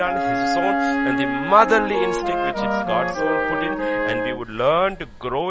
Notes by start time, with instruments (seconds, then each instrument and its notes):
0.00 bassoon C#3, clarinet C#4, oboe G#4, flute F5
0.62 bassoon C#4
0.95 flute C#5
1.28 flute G#5
1.59 bassoon C4, clarinet D#4
1.89 bassoon A#3, clarinet F4, oboe C#5
2.21 bassoon G#3, oboe C5, flute F5
2.52 bassoon G3, clarinet A#3, oboe A#4, flute D#5
2.84 bassoon F3, oboe G#4, flute C#5
3.13 bassoon D#3, clarinet D#4, oboe G4, flute C5
3.49 flute C#5
3.77 bassoon G#3, oboe G#4, flute C5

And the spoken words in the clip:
on his own and the motherly instinct which is God's own put in and we would learn to grow